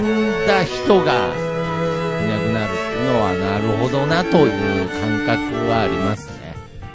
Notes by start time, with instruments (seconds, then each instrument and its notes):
0.00 cello A3, viola A4, violin C#5 F#5
0.66 cello B3, viola F#4, violin B4 D#5
1.31 cello E3, viola G#4, violin E5
2.58 cello A3, viola A4, violin C#5
2.91 cello B3, violin D5
3.23 cello C#4, violin A4
3.56 cello A3, viola C#4
3.89 cello B3, viola D4
4.22 cello C#4, viola E4, violin G5
4.54 cello A3, viola C#4
4.87 cello D4, viola D4, violin F#5
5.48 cello A3, violin G4 E5
5.80 viola C#4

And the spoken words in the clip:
産んだ人がいなくなるっていうのは、なるほどなという感覚はありますね。